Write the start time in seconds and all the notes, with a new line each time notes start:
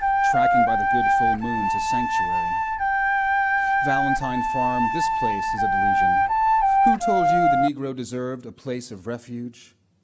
0.00 G5
0.33 F5
0.66 G5
1.40 A5
2.78 G5
4.20 A5
5.57 G5
6.28 A5
6.61 G5
7.00 F5